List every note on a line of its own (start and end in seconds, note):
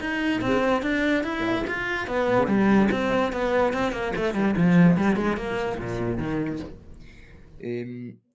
0.00 0.41 D#4
0.41 0.82 C4
0.82 1.23 D4
1.23 1.65 E4
1.67 2.07 F4
2.07 2.47 B3
2.47 2.88 G3
2.91 3.32 C4
3.32 3.73 B3
3.73 3.92 C4
3.92 4.12 A#3
4.15 4.34 A3
4.34 4.54 G3
4.56 4.97 F3
4.97 5.16 G3
5.16 5.36 G#3
5.36 5.78 A#3
5.78 6.18 A#2
6.18 6.59 D#3